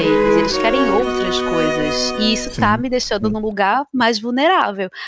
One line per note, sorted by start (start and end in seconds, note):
0.00 0.50 G#3
0.00 0.24 D#4
0.00 0.49 G#4
0.00 0.51 B4
0.24 0.49 E4
0.49 0.99 A#3
0.49 0.74 D#4
0.49 2.48 F#4
0.49 1.01 C#5
0.74 0.99 C#4
0.99 2.48 B3
0.99 2.51 B3
0.99 2.51 D#5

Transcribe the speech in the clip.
eles, eles querem outras coisas. E isso tá me deixando sim. num lugar mais vulnerável.